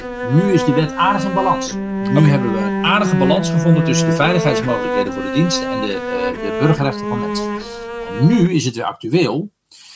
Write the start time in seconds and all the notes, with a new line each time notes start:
0.00 B3
0.83 C4
1.70 G3
2.93 F#3
3.37 E3
4.21 A3
4.65 B3
5.06 C4
5.92 B3
6.35 A3
6.78 G#3
7.60 A#3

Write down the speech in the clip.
nu is de wet aardig in balans. Nu hebben we een aardige balans gevonden tussen de veiligheidsmogelijkheden voor de diensten en de, uh, de burgerrechten van mensen. En nu is het weer actueel,